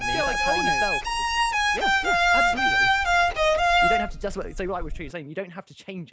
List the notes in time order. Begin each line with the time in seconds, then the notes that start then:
0.00 G#5
1.04 A#5
1.52 G#5
1.80 G5
2.04 F5
2.57 G5
3.05 F5
3.36 D#5
3.58 F5